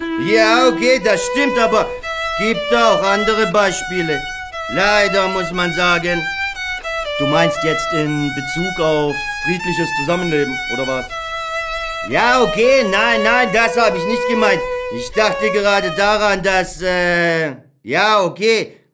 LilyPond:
\new Staff \with { instrumentName = "violin" } { \time 4/4 \tempo 4 = 119 e'2 b'2 | e''4 d''4 e''4 fis''4~ | fis''4 e''2 fis''4 | g''4 fis''8 e''8 d''4 e''4 |
fis''2 gis''4 a''4 | fis''2 e''2 | dis''4 cis''2 b'4~ | b'2 cis''4 dis''4 | }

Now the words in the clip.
Ja, okay, das stimmt, aber gibt auch andere Beispiele. Leider muss man sagen. Du meinst jetzt in Bezug auf friedliches Zusammenleben, oder was? Ja, okay, nein, nein, das habe ich nicht gemeint. Ich dachte gerade daran, dass, äh, ja, okay,